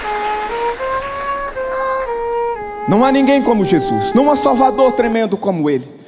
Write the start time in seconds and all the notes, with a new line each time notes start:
0.02 G#4
0.49 A#4
0.78 C5
1.00 C#5
1.55 C5
2.06 A#4
2.55 G#4
3.60 G4
4.11 G#4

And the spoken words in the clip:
Não há ninguém como Jesus, não há Salvador tremendo como Ele,